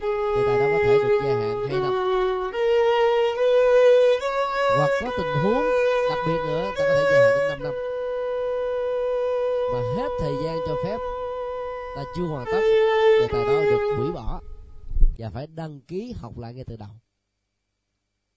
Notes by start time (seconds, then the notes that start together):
0.00 G#4
1.71 F#4
2.52 A#4
3.36 B4
4.20 C#5
5.06 B4
6.75 C#5
7.59 B4
12.44 A4
13.29 G#4